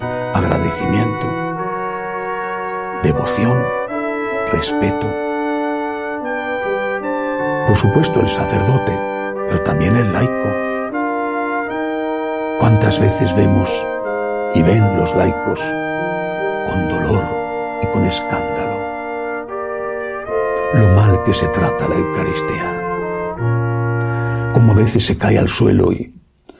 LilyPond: <<
  \new Staff \with { instrumentName = "trumpet" } { \time 4/4 \tempo 4 = 77 fis''2 cis''2 | d''4 e''4 fis''2 | g''4 a''4 g''2 | d''4 dis''4 f''4 g''4~ |
g''2 f''2 | g''2 f''2~ | f''4 d''4 dis''4 d''4 | c''2 ais'2 | }
  \new Staff \with { instrumentName = "horn" } { \time 4/4 b'2 ais'2 | b'4 a'2. | b'4 c''4 b'2~ | b'4 c''4 ais'2~ |
ais'4 c''2 ais'4~ | ais'1~ | ais'2 c''4 ais'4~ | ais'4 a'4 f'2 | }
  \new Staff \with { instrumentName = "trombone" } { \time 4/4 dis'8 e'8 fis'2.~ | fis'4 e'4 d'2~ | d'8 g'4 fis'8 d'2 | g'2 f'4 dis'4~ |
dis'2. d'4 | dis'2 d'2~ | d'4 g'4 f'2 | g'4 f'8 dis'8 cis'2 | }
  \new Staff \with { instrumentName = "tuba" } { \time 4/4 b,8 cis8 dis8 e8 fis2 | b8 cis'8 d'8 cis'8 d'2 | b8 g8 d'8 d8 g2~ | g4 c'4 d'4 dis'4~ |
dis'8 d'8 c'8 ais8 gis4 ais4 | dis8 f8 g8 dis8 ais2~ | ais2 a4 ais4 | dis4 f4 ais,2 | }
>>